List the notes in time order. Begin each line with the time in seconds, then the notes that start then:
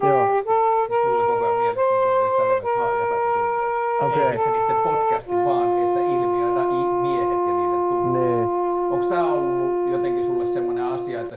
0.00 G4
0.45 A4
0.88 A#4
1.75 C5
2.62 A#4
4.33 A4
5.24 F4